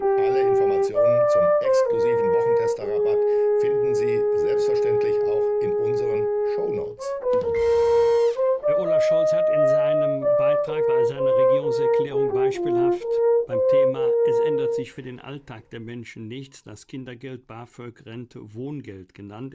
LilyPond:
\new Staff \with { instrumentName = "horn" } { \time 4/4 \tempo 4 = 129 g'2 d''4. c''8 | ais'2 gis'2~ | gis'1~ | gis'2. cis''8 b'8 |
ais'2 c''8 d''8 dis''4~ | dis''2 d''4 ais'4 | c''4 ais'4 gis'8 g'8 f'4 | ais'4 c''4 ais'2 | }